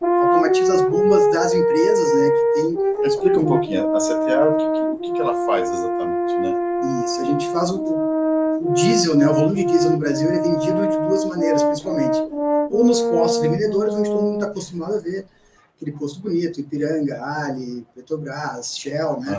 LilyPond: \new Staff \with { instrumentName = "horn" } { \time 4/4 \tempo 4 = 132 f'4 fis'4 gis'4 ais'4~ | ais'2 g'8 gis'8 g'8 f'8 | dis'2. f'4~ | f'1~ |
f'4 dis'2 f'4 | dis'4 f'4 dis'2~ | dis'4 d'4 dis'4 d'4 | ais2 gis2 | }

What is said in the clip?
automatiza as bombas das empresas, né, que tem... Explica um pouquinho, a CTA, o que, que, o que, que ela faz exatamente, né? Isso, a gente faz o, o diesel, né, o volume de diesel no Brasil é vendido de duas maneiras, principalmente ou nos postos revendedores, onde todo mundo está acostumado a ver aquele posto bonito, Ipiranga, Ali, Petrobras, Shell, né?